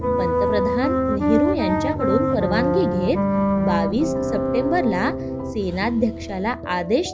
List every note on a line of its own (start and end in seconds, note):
0.00 0.79 B3
0.79 1.18 C4
1.18 1.56 D4
1.56 1.96 D#4
1.97 2.37 C4
2.37 3.13 F3
3.13 3.92 G3
3.97 5.55 C3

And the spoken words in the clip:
पंतप्रधान नेहरू यांच्याकडून परवानगी घेत बावीस सप्टेंबरला सेनाध्यक्षाला आदेश